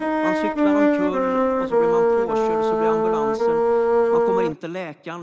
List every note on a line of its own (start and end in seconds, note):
0.00 0.55 D#4
0.55 1.12 D4
1.12 1.68 C4
1.70 2.26 A#3
2.26 3.38 A3
3.38 4.51 A#3